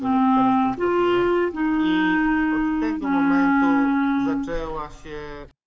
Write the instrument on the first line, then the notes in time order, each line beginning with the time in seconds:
clarinet
0.00 C4
0.77 F4
1.52 D#4
3.00 C#4